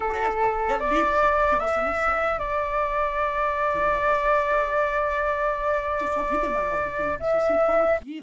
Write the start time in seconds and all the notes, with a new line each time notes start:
0.00 A4
0.79 D5
1.59 E5
2.39 D5
7.19 E5